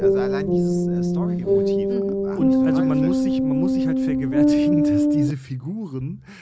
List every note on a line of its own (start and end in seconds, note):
0.00 0.46 G3
0.46 1.43 F3
1.44 2.39 G3
2.39 4.32 C4
4.32 5.28 D4